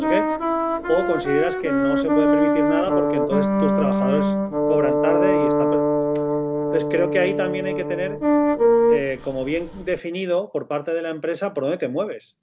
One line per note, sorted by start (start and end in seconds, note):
0.00 0.39 D#4
0.39 0.80 E4
0.83 1.24 F4
1.24 1.63 F#4
1.63 2.04 C#4
2.06 2.86 D4
2.86 3.27 D3
3.30 4.49 G3
4.49 8.17 D3
8.20 8.57 D4
8.57 8.98 A#3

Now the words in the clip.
sé qué, o consideras que no se puede permitir nada porque entonces tus trabajadores cobran tarde y está... Entonces creo que ahí también hay que tener eh, como bien definido por parte de la empresa por dónde te mueves.